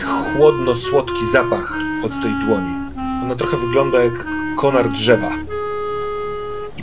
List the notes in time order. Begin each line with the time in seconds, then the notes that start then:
0.02 C#4
0.22 D#4
0.39 F4
0.80 F#4
1.04 F4
1.68 D#4
2.07 C#4
2.93 C4
3.38 F4
4.22 D#4
4.59 C#4
5.03 D#4
5.46 G#4